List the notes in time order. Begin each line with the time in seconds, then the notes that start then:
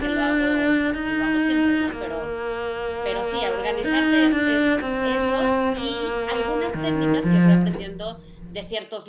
0.00 D4
0.94 D#4
1.91 A#3
3.84 D#4
4.31 D4
4.80 C4
5.76 A#3
6.73 D#3
7.24 F3